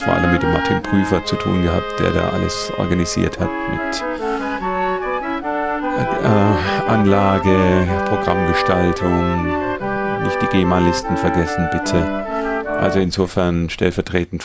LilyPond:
<<
  \new Staff \with { instrumentName = "flute" } { \time 4/4 \tempo 4 = 147 f''4 g''4 gis''4 dis''4~ | dis''1~ | dis''16 cis''4 e''4 fis''8 gis''8 a''8.~ | a''16 gis''4 fis''4 g''4 a''8.~ |
a''16 g''4 a''2 g''8.~ | g''2 a''2 | g''2 a''4 g''4 | fis''4 e''2 d''4 | }
  \new Staff \with { instrumentName = "oboe" } { \time 4/4 gis'4 ais'4 c''2~ | c''1~ | c''16 gis'2 a'8 b'8 cis''8.~ | cis''16 d''8 e''8 a'4 b'4 c''8.~ |
c''16 b'4 e''4 d''8 c''8 b'8.~ | b'16 d''4.~ d''16 e''4 d''8 c''8 | b'4 d''4 c''4 a'4~ | a'4 b'4 a'8 g'8 fis'4 | }
  \new Staff \with { instrumentName = "clarinet" } { \time 4/4 cis'2 dis'4 gis'4~ | gis'1~ | gis'16 e'4. dis'8 cis'4 fis'8.~ | fis'8. e'8 d'4. g'4 fis'16~ |
fis'16 g'2 fis'4 g'8.~ | g'2. fis'4 | g'2. e'4 | d'2 cis'4 a4 | }
  \new Staff \with { instrumentName = "bassoon" } { \time 4/4 cis'8 c'8 ais4 gis2~ | gis1~ | gis16 cis4 cis'8 b8 a8 gis8 fis8.~ | fis16 b8 cis'8 d'4 b8 e'8 c'8 d'16~ |
d'16 g8 d'16 g16 c'4 d'4 g8.~ | g16 b4.~ b16 c'4 d'4 | g4 b4 c'4 cis'4 | d'4 g4 a4 d4 | }
>>